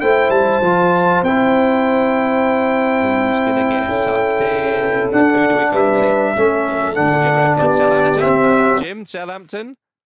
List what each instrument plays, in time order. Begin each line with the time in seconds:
0.00 tuba A3, trombone E4, horn C5, trumpet G5
0.29 tuba G3, trumpet A5
0.60 tuba F3, trombone F4
1.22 tuba C4, trombone E4, trumpet G5
3.87 tuba C#4, horn A4
5.11 tuba D4, trombone D4, trumpet F#5
5.71 tuba G3, horn B4, trumpet E5
6.35 tuba A3, trombone C#4, horn A4
6.94 tuba D3, trombone D4, trumpet F#5
7.57 tuba B3, horn G4, trumpet D5
8.19 trombone C4, tuba C4, trumpet E5